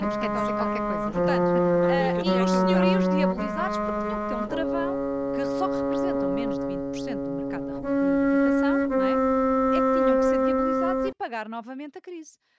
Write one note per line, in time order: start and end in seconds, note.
0.00 1.11 G#3
1.13 2.24 F3
2.24 3.35 F#3
3.36 4.47 G#3
4.48 7.81 C#3
7.81 8.88 C#4
8.88 11.11 C4